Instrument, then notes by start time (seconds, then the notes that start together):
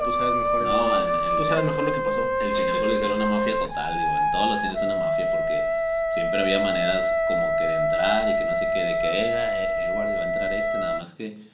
flute
0.00 D5
1.56 C5
3.68 G#5
4.73 E5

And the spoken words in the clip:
Tú sabes mejor. el- No, en el- Tú sabes mejor lo que pasó. El Cinépolis era una mafia total, digo, en todos los cines era una mafia porque siempre había maneras como que de entrar y que no sé qué, de que, eh, eh, guardia, va a entrar este, nada más que,